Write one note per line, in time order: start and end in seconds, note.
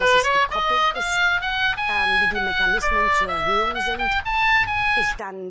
0.00 0.23 B4
0.23 0.46 C#5
0.50 0.94 D#5
0.94 1.41 F5
1.41 1.76 F#5
1.76 2.34 G#5
2.34 2.81 F#5
2.81 3.27 D5
3.27 3.74 E5
3.74 3.97 F#5
3.98 4.21 G5
4.25 4.66 A5
4.66 5.13 G#5